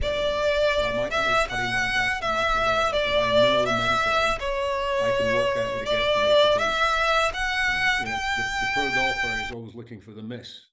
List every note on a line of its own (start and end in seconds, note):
0.02 1.10 D5
1.10 1.47 E5
1.49 2.21 F#5
2.21 2.92 E5
2.92 3.65 D5
3.65 4.38 E5
4.39 5.85 C#5
5.85 6.58 D5
6.58 7.31 E5
7.33 8.05 F#5
8.05 9.51 G5